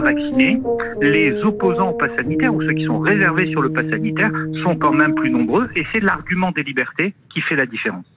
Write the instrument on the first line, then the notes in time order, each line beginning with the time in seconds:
tuba
0.00 D4
0.31 C4
0.64 A#3
0.94 G#3
1.59 A#3
2.26 D#3
4.81 D#4